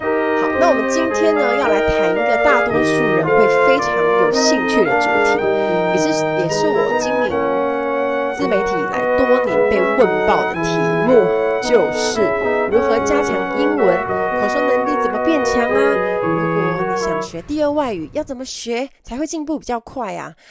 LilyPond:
<<
  \new Staff \with { instrumentName = "trumpet" } { \time 4/4 \tempo 4 = 111 dis''2~ dis''8 f''8 g''4 | f''4 dis''4 f''4 d''4 | dis''4 f''4 g''2 | ais''4 gis''8 fis''2~ fis''8~ |
fis''8 dis''4 e''4 fis''4 gis''8~ | gis''8 fis''2 e''4 fis''8~ | fis''4. e''8 dis''4. cis''8 | dis''2 cis''2 | }
  \new Staff \with { instrumentName = "horn" } { \time 4/4 ais'4 c''4. d''8 dis''4 | d''4 ais'4 c''4 ais'4~ | ais'8 a'8 ais'2. | b'16 ais'8. b'8 cis''2 ais'8~ |
ais'8 b'2 a'4 gis'8~ | gis'8 cis''4 b'8 a'8 gis'4 cis''8~ | cis''16 b'16 ais'8 b'8 cis''8 ais'8 b'4 ais'8 | b'2. ais'4 | }
  \new Staff \with { instrumentName = "trombone" } { \time 4/4 g'2 gis'4 ais'4~ | ais'8 gis'8 g'4 f'2 | dis'4 d'4 dis'2~ | dis'8 e'16 dis'8. cis'2 fis'8~ |
fis'4. b8 cis'8 dis'4 e'8~ | e'4. dis'4 e'8 dis'8 cis'8~ | cis'4. fis'2~ fis'8~ | fis'4 gis'2 fis'8 e'8 | }
  \new Staff \with { instrumentName = "tuba" } { \time 4/4 dis'4 c'4 gis4 dis'4 | ais4 dis4 a4 ais4 | c'4 ais8 gis8 g8 f8 dis4 | gis8. b8. ais2 fis8~ |
fis8 b4 gis4 fis4 e8~ | e8 a4 b4 cis'8 b8 a8 | gis8 fis8 gis8 ais8 fis8 b4.~ | b8 ais8 gis8 fis8 e4 fis4 | }
>>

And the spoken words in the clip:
好，那我们今天呢要来谈一个大多数人会非常有兴趣的主题，也是也是我经营自媒体以来多年被问爆的题目，就是。如何加强英文口说能力？怎么变强啊？如果你想学第二外语，要怎么学才会进步比较快啊？